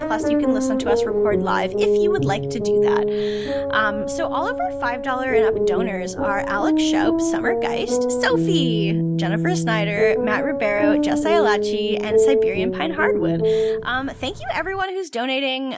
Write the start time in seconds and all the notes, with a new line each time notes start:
0.00 D#4
0.22 D4
0.42 C4
0.86 A#3
1.08 G#3
1.31 F#3
1.73 G#3
2.18 C#3
2.59 G#3
3.45 C#4
5.30 A3
5.53 G#3
5.73 F#3
6.18 C#4
6.58 D#4
7.02 E4
7.43 A#3
7.87 B3
8.29 E3
9.97 A3
10.15 B3
10.35 C#4
10.79 D4
11.22 G#3
12.09 A3
12.54 F#3
12.97 G#3
13.18 E3
13.39 A3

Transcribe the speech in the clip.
Plus, you can listen to us record live if you would like to do that. Um, so all of our $5 and up donors are Alex Schaup, Summer Geist, Sophie, Jennifer Snyder, Matt Ribeiro, Jessica Alachi, and Siberian Pine Hardwood. Um, thank you everyone who's donating.